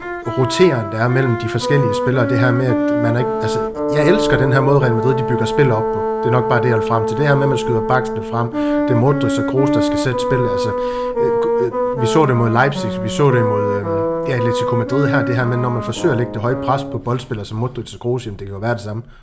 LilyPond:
\new Staff \with { instrumentName = "bassoon" } { \time 4/4 \tempo 4 = 113 f'8 e'4. f'4 b4 | cis'4 d'4 a4 d4~ | d4 a2.~ | a1 |
d'4 cis'4 d'4 b4~ | b4 ais4 b8 a8 gis4 | fis4 b4 e4 b4 | cis'4 gis4 gis,4 cis4 | }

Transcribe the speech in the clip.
roteren, der er mellem de forskellige spillere. Det her med, at man ikke... Altså, jeg elsker den her måde, Real Madrid de bygger spil op på. Det er nok bare det, jeg frem til. Det her med, at man skyder baksene frem. Det er Modric og Kroos, der skal sætte spil. Altså, øh, øh, vi så det mod Leipzig, vi så det mod øh, ja, Atletico Madrid her. Det her med, når man forsøger at lægge det høje pres på boldspillere som Modric og Kroos, jamen det kan jo være det samme